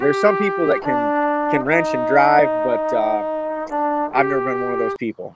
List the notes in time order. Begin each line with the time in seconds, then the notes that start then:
0.00 G4
0.83 D4
1.66 D#4
3.69 D4
4.14 G4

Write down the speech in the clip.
There's some people that can can wrench and drive, but uh, I've never been one of those people.